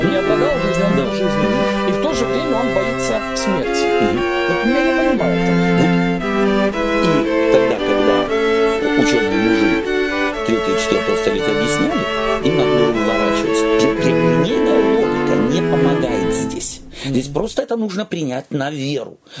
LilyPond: <<
  \new Staff \with { instrumentName = "violin" } { \time 4/4 \tempo 4 = 116 e''2 d''2 | e''2. f''4 | g''2 f''2 | e''8 d''8 e''4 c''4 d''4 |
e''4 fis''4 g''4 fis''4 | e''2 fis''4 e''4 | d''4 e''4 cis''4 b'4 | a'2 gis'4 a'4 | }
  \new Staff \with { instrumentName = "violin" } { \time 4/4 g'4 c''4 b'2 | c''2~ c''8 ais'8 gis'4 | cis''4 c''4 a'2 | g'4 b'4 a'4 g'4 |
a'2.~ a'8 b'8 | cis''2 d''4 cis''4 | a'4 b'4 a'4 gis'4 | e'4 f'4 e'2 | }
  \new Staff \with { instrumentName = "viola" } { \time 4/4 e'8 f'8 g'2.~ | g'2. f'4~ | f'4 e'4 c'2 | b4 e'2 d'4 |
a4 d'4 e'4 fis'8 g'8 | a'2.~ a'8 g'8 | fis'4 e'2. | c'4 b4. c'16 d'16 c'4 | }
  \new Staff \with { instrumentName = "cello" } { \time 4/4 c8 d8 e8 f8 g2 | c2 c'4 cis'8 c'8 | ais4 c'4 f2 | g4 gis4 a4 b4 |
cis'4 d'4 cis'4 d'4 | a2 d4 a4 | d4 gis4 a4 e4 | a4 d4 e4 a,4 | }
>>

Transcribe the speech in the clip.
он не обладал жизнью, он да. был жизнью. Mm-hmm. И в то же время он боится смерти. Mm-hmm. Вот я не понимаю этого. Вот и тогда, когда ученые мужи 3-4 столетия объясняли, им надо было выворачиваться. Прямолинейная логика не помогает здесь. Mm-hmm. Здесь просто это нужно принять на веру.